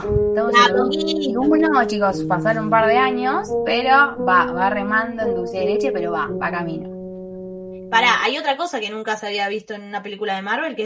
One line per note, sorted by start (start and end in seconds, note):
0.02 0.71 G#3
0.71 1.40 G3
1.40 2.09 G#3
2.09 2.78 D#3
2.78 3.48 G#3
3.48 4.16 A#3
4.16 5.21 B3
5.21 5.56 A#3
5.57 6.27 G#3
6.28 8.19 F#3